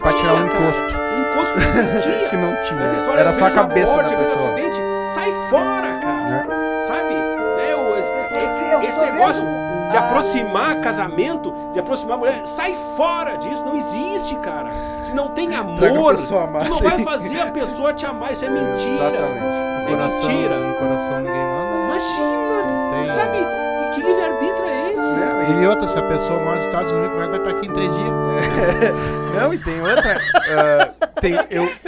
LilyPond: <<
  \new Staff \with { instrumentName = "trumpet" } { \time 4/4 \tempo 4 = 65 d''8 e''8 f''4 g''4 fis''4 | g''4 ais''4 a''4 g''4 | f''2 g''2 | f''1~ |
f''1 | g''2. a''4~ | a''4 g''4 a''4 f''4 | e''2 d''2 | }
  \new Staff \with { instrumentName = "horn" } { \time 4/4 a'4 d''4 e''4 d''4~ | d''2 dis''8 f''8 ais'4 | c''4 ais'2.~ | ais'1~ |
ais'1 | b'4 c''2. | d''2 cis''4 a'4 | ais'4 a'8 g'8 fis'2 | }
  \new Staff \with { instrumentName = "trombone" } { \time 4/4 f'8 g'8 a'4 ais'8 a'4. | d'4 g'4. f'16 d'16 dis'4~ | dis'4 d'4 dis'2 | d'1~ |
d'1~ | d'4 e'8 f'8 g'8 e'8 f'4~ | f'4 e'8 d'8 e'4 d'4~ | d'4 cis'4 a2 | }
  \new Staff \with { instrumentName = "tuba" } { \time 4/4 d'2 cis'4 d'8 c'8 | ais8 a8 g4 c'8 d'8 dis'4 | a4 ais4 dis8 f8 g8 dis8 | ais1~ |
ais1 | g4 c'8 d'8 e'8 c'8 f'8 e'8 | d'8 c'8 ais4 a4 d'4 | g4 a4 d2 | }
>>